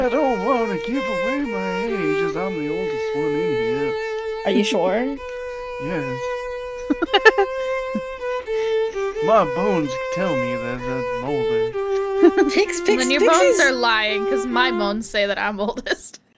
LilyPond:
\new Staff \with { instrumentName = "violin" } { \time 4/4 \tempo 4 = 128 ais'2 c''4 ais'4 | g'4 a'2.~ | a'2. b'4~ | b'2. c''4~ |
c''4. b'8 a'4 g'8 a'8 | b'4 c''2 b'4 | a'4 g'2 f'4~ | f'2 g'4 f'4 | }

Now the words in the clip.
I don't want to give away my age as I'm the oldest one in here. Are you sure? Yes. My bones tell me that I'm older. Pix, Pix, And then your Pixies, bones are lying because my bones say that I'm oldest.